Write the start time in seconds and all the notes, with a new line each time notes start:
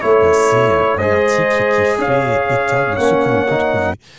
0.00 A3 E4 C#5
0.98 G#3 G#4 C5 D#5
1.98 C#4 C#5 F5
2.95 A#3 C#4 F#5
3.49 D#4